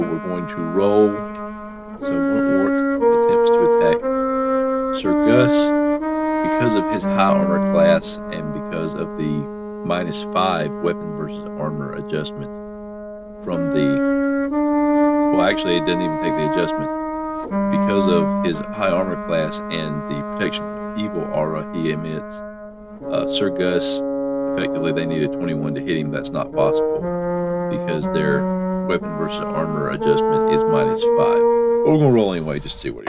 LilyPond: \new Staff \with { instrumentName = "bassoon" } { \time 4/4 \tempo 4 = 60 gis2 cis'4 ais4 | c'4 d'4 dis'4 g4 | gis1~ | gis4. cis'4 d'4 dis'8~ |
dis'4. g4 gis4.~ | gis2. cis4~ | cis2~ cis8 dis8 f4 | fis4 gis4 a4 ais4 | }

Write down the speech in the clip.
we're going to roll. So one orc attempts to attack Sir Gus because of his high armor class and because of the minus five weapon versus armor adjustment from the. Well, actually, it didn't even take the adjustment. Because of his high armor class and the protection from evil aura he emits, uh, Sir Gus effectively they need a 21 to hit him. That's not possible because they're weapon versus armor adjustment is minus five. But we're going to roll anyway just to see what